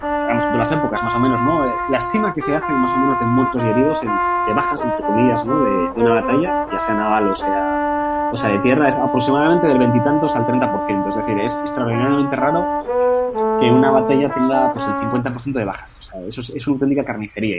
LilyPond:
\new Staff \with { instrumentName = "trombone" } { \time 4/4 \tempo 4 = 126 d'2 f'2~ | f'4 g'8 f'2 dis'8~ | dis'8 f'4. dis'8 d'4 c'8~ | c'8 ais8 c'8 d'8 e'4. d'8~ |
d'4. cis'4 d'4.~ | d'1~ | d'4 cis'4 d'4 b4 | a2 e'8 d'8 cis'4 | }